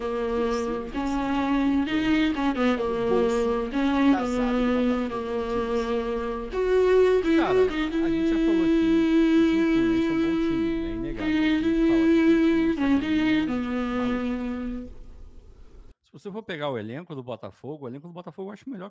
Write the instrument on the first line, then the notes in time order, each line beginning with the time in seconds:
viola
0.00 A#3
0.93 C#4
1.86 D#4
2.35 C#4
2.55 B3
2.78 A#3
3.72 C#4
4.17 B3
5.10 A#3
6.52 F#4
7.23 E4
7.45 F#4
7.69 D#4
7.90 E4
11.19 D#4
11.62 E4
12.77 C#4
13.01 D#4
13.47 B3